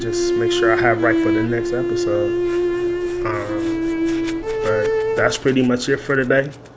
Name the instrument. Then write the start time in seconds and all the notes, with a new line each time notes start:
viola
0.00 F4
0.98 E4
1.47 F4
3.47 E4
4.42 A4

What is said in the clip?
just make sure I have right for the next episode. Um, but that's pretty much it for today.